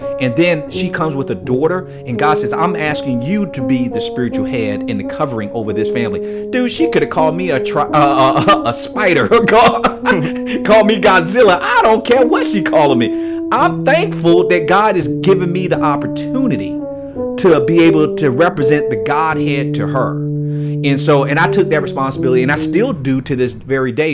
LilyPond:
\new Staff \with { instrumentName = "tuba" } { \time 4/4 \tempo 4 = 84 cis'4 fis4 cis4 gis4 | cis'4 c'8 ais8 c'4 cis'4 | gis4. ais8 c'8 gis8 dis'4 | cis'8 b8 ais4 b2 |
cis'4 dis'4 e'4 e4 | a4 d4 d'4. cis'8 | b8 a8 g4 a4 d4~ | d2 g8 fis8 e8 dis8 | }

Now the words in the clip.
and then she comes with a daughter, and God says, I'm asking you to be the spiritual head and the covering over this family. Dude, she could have called me a tri- uh, uh, a spider, call, call me Godzilla. I don't care what she calling me. I'm thankful that God has given me the opportunity to be able to represent the Godhead to her. And so, and I took that responsibility, and I still do to this very day,